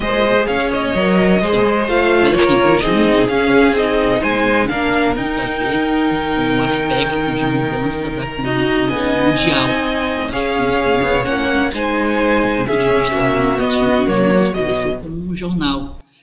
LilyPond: <<
  \new Staff \with { instrumentName = "violin" } { \time 4/4 \tempo 4 = 128 dis''4 f''8 dis''2~ dis''8 | f''4 cis''4 dis''4 f''4 | dis''4 gis''4 f''4 g''4~ | g''1~ |
g''4. ais''4. gis''4~ | gis''2 f''2 | fis''4 gis''2 e''4~ | e''4 dis''4 cis''4 dis''4 | }
  \new Staff \with { instrumentName = "violin" } { \time 4/4 c''4 cis''2 c''4~ | c''4 ais'4 gis'2~ | gis'4 c''4 ais'2~ | ais'1~ |
ais'2 dis''2~ | dis''2 cis''2~ | cis''4 c''2 gis'4 | fis'1 | }
  \new Staff \with { instrumentName = "viola" } { \time 4/4 gis'2 ais'4 gis'4 | f'2 dis'4 cis'4 | dis'2 d'4 dis'4~ | dis'1~ |
dis'2 fis'4 dis'4~ | dis'2 gis'2 | cis'4 dis'2 cis'4~ | cis'4 b4 ais4 fis4 | }
  \new Staff \with { instrumentName = "cello" } { \time 4/4 gis4 cis'4 fis4 gis4 | a4 ais4 c'4 cis'4 | c'4 gis4 ais4 dis'4~ | dis'4 dis2.~ |
dis2 dis'4 b4 | c'2 cis'4. b8 | ais4 gis2 cis'4 | ais4 b4 fis4 b,4 | }
>>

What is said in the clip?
em Belo Horizonte também nessa construção. Mas assim, o Juntos, o processo de fundação do Juntos tem muito a ver com o aspecto de mudança da conjuntura mundial. Eu acho que isso é muito relevante. Do ponto de vista organizativo, Juntos começou como um jornal.